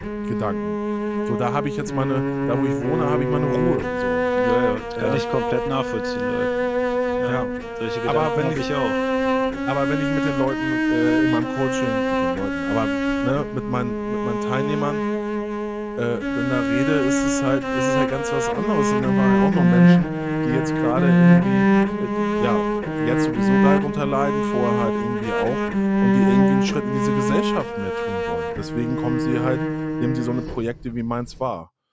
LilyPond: \new Staff \with { instrumentName = "cello" } { \time 4/4 \tempo 4 = 63 gis2 cis4 b,4 | b4 ais4 b2 | ais4 c'4 cis'4 dis'4 | c'4 cis'4 gis2~ |
gis4 cis'4. c'8 ais8 gis8 | g8 f8 dis4 f8 g8 gis4 | dis8 g8 gis4. ais16 gis16 g4 | gis4 ais4 dis2 | }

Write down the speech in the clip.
Gedanken. So, da habe ich jetzt meine, da wo ich wohne, habe ich meine Ruhe. So. Ja, ja, das kann Ähm, ich komplett nachvollziehen, Live. Ja, Ja. solche Gedanken habe ich- ich auch. Aber wenn ich mit den Leuten äh, in meinem Coaching, mit den Leuten, aber ne, mit meinen, mit meinen Teilnehmern, äh, dann da rede, ist es halt, ist es halt ganz was anderes und einfach auch nur Menschen, die jetzt gerade irgendwie, äh, die, ja, jetzt sowieso gerade drunter leiden, vorher halt irgendwie auch und die irgendwie einen Schritt in diese Gesellschaft mehr tun wollen. Deswegen kommen sie halt, nehmen sie so eine Projekte wie meins wahr.